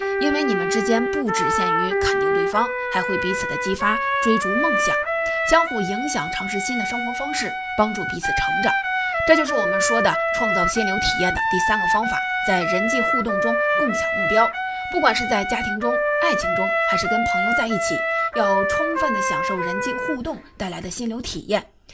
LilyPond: \new Staff \with { instrumentName = "trumpet" } { \time 4/4 \tempo 4 = 95 g'2 a'4 g'4 | b'2 cis''4 d''4 | e''4 fis''2.~ | fis''4 g''4 fis''8 e''8 d''4 |
e''4 fis''4 a''4 fis''4 | e''4 d''4 e''4 fis''4~ | fis''4 d''4 e''4 f''4 | e''4 d''4 c''4 b'4 | }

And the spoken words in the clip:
因为你们之间不只限于肯定对方，还会彼此的激发追逐梦想，相互影响，尝试新的生活方式，帮助彼此成长。这就是我们说的创造心流体验的第三个方法，在人际互动中共享目标。不管是在家庭中、爱情中，还是跟朋友在一起，要充分的享受人际互动带来的心流体验。